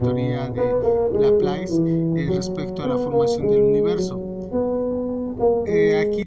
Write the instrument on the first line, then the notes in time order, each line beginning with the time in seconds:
tuba
0.00 B2
0.57 B3
0.82 A#3
1.13 G#3
1.40 F#3
1.69 E3
2.27 F#3
2.83 B3
3.11 A#3
3.41 G#3
3.96 F#3
4.51 B3
5.39 A#3
5.66 G#3